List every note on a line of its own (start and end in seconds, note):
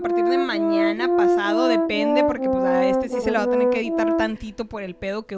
0.00 0.48 F4
0.49 0.96 E4
0.97 1.43 F4
1.43 1.90 E4
1.91 2.35 D4
2.35 3.07 C4
3.10 3.22 B3
3.22 3.34 A3
3.35 3.83 B3
3.83 4.31 E4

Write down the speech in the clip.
partir de mañana pasado, depende, porque pues a este sí se le va a tener que editar tantito por el pedo que